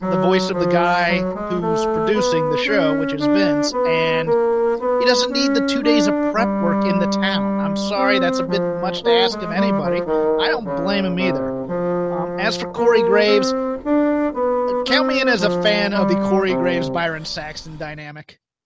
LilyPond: \new Staff \with { instrumentName = "bassoon" } { \time 4/4 \tempo 4 = 113 fis4 f4 fis8 gis8 a4 | b4 cis'4 d'4 b4 | ais4 b4 cis'4 d'4 | g2. c'4 |
f4 ais8 gis8 g8 f8 dis4 | cis4 c4 f2 | ais4 c'4 d'4 b4 | c'4 f4 g4 c4 | }